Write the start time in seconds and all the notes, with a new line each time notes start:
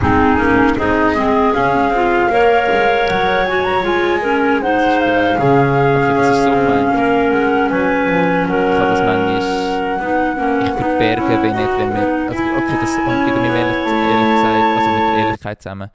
0.00 G#3 C4 D#4 G#4
0.37 A#3 C#4
0.76 C4 D#4 G#4 D#5
1.15 G#3 C4
1.53 C#4 F5
1.89 C4 F4
2.29 A#3 A#4 C#5
2.71 G#3
3.07 F#3 F#5
3.45 F#4 G#5
3.63 A#5
3.81 G#3 F4 G#5
4.22 C#4 A#4
4.61 D#4 C5 F#5
5.00 F5
5.38 C#3 C#4 G#4
6.15 C#4
6.52 C4
6.93 A#3 A#4
7.29 G#3 F#5
7.69 F#3 B4 G#5
8.08 F3
8.46 F#3 A#4 F#5
9.99 B3 D#4 B4
10.36 A#3 C#4
10.79 B3 D#4
11.14 C#4 E4
11.52 D#4 F#4
11.91 B3 D#4
12.30 E4 G#5
12.67 D#4
13.06 C#4 C#5
13.47 B3
13.83 A3 A5